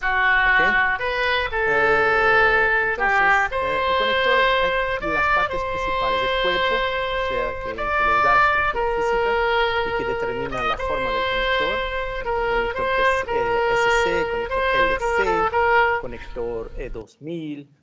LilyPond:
\new Staff \with { instrumentName = "oboe" } { \time 4/4 \tempo 4 = 120 fis'2 b'4 a'4~ | a'2 g'4 c''4~ | c''2 d''4 c''4~ | c''2.~ c''8 d''8~ |
d''4. ais'2~ ais'8~ | ais'4 dis''8 c''2~ c''8~ | c''8 ais'4 c''4 ais'4.~ | ais'4 c''4 ais'8 a'8 ais'4 | }